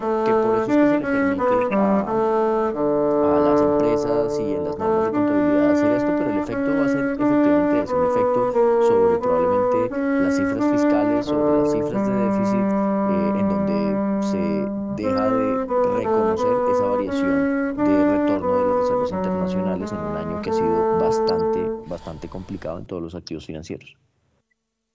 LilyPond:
\new Staff \with { instrumentName = "bassoon" } { \time 4/4 \tempo 4 = 88 a4 d'8 cis'8 b8 g8 a4 | d2. a8 d'8~ | d'4. cis'4 d'4 b8~ | b8 ais4 b4 cis'4 d'8~ |
d'8 d4 g2~ g8~ | g2 c'4 b8 a8 | b4 cis'4 d'4 b4 | fis4 gis4 a2 | }